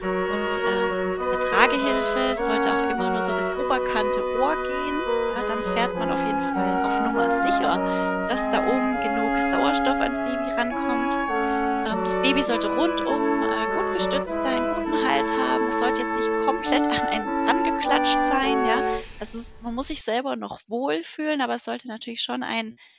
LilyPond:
<<
  \new Staff \with { instrumentName = "flute" } { \time 4/4 \tempo 4 = 101 cis''2 dis''4 e''4 | fis''4. e''8 dis''2~ | dis''2 gis''4 fis''4 | f''4 dis''2 f''4~ |
f''4 e''4 gis''4 fis''4 | d''2 cis''4. d''8 | e''4 cis''2. | fis''4 a''4 g''4 fis''4 | }
  \new Staff \with { instrumentName = "oboe" } { \time 4/4 ais'2 b'2 | cis''4 ais'4 b'2~ | b'2. ais'4 | f'4 ais'4 gis'2~ |
gis'2 cis''2 | a'4 b'4 a'2 | b'4 a'2.~ | a'2 d''4 cis''4 | }
  \new Staff \with { instrumentName = "clarinet" } { \time 4/4 fis'2. gis'4 | cis'4 fis'2.~ | fis'4 gis'4 cis'2~ | cis'2 c'4 cis'4~ |
cis'2 e'4 cis'4 | fis'4 e'2 fis'4 | e'1 | d'4 e'4 d'4 fis'4 | }
  \new Staff \with { instrumentName = "bassoon" } { \time 4/4 fis8 gis8 ais8 fis8 b8 ais8 gis4 | ais4 fis4 b2~ | b8 ais8 gis8 fis8 f4 fis8 gis8 | ais8 gis8 fis4 gis4 cis4~ |
cis2 cis'4 a4 | fis4 gis4 a4 gis8 fis8 | gis4 a2. | d'4 cis'4 b4 a4 | }
>>